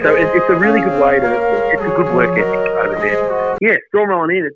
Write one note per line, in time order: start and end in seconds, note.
0.00 0.61 G#3
0.00 1.20 G#4
0.00 0.60 C5
0.00 0.59 D#5
0.61 0.89 C#4
0.61 2.99 C#5
0.61 1.80 F5
0.89 1.19 C4
1.22 1.51 A#3
1.22 1.80 A#4
1.51 1.79 G#3
1.79 2.08 F#3
1.79 2.36 G#4
1.79 2.37 C#5
2.09 2.36 F3
2.36 2.95 F#3
2.36 2.96 A#4
2.36 3.56 D#5
2.98 3.58 G#3
2.98 3.28 G#4
2.98 3.58 C5
3.28 3.58 F#4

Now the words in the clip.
So it, it's a really good way to. It's a good work ethic over there. Yeah, storm rolling in.